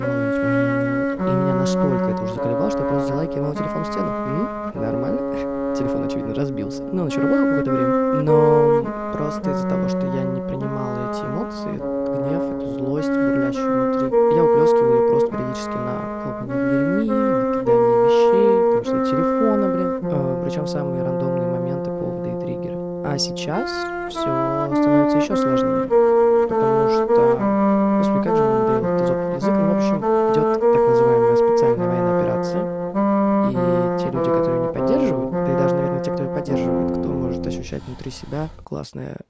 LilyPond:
\new Staff \with { instrumentName = "bassoon" } { \time 4/4 \tempo 4 = 51 cis'4 fis4 cis4 gis4 | cis2 cis'8 c'8 ais8 gis8 | fis4 gis4 cis4 cis'8 c'8 | ais4 gis4 cis'8 c'8 ais4 |
c'4 f2. | f'8 e'8 d'8 c'8 ais8 a8 ais16 g8. | a8 f8 g8 a8 ais4 f4 | g8 f8 e8 c8 f4 f,4 | }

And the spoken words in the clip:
не могу его найти? И меня настолько это уже заколебало, что я просто взяла и кинула телефон в стену. М? Нормально? Телефон, очевидно, разбился. Но он еще работал какое-то время. Но просто из-за того, что я не принимала эти эмоции, гнев, эту злость, бурлящую внутри. Я уплескивал ее просто периодически на хлопание дверьми, на кидание вещей, в том числе телефона, блин. Э, причем самые рандомные моменты, поводы и триггеры. А сейчас все становится еще сложнее, потому что Господи, как же мне надоел этот изопов язык. Ну, в общем, идет так называемая специальная военная операция, И те люди, которые не поддерживают, да и даже, наверное, те, кто ее поддерживает, кто может ощущать внутри себя классное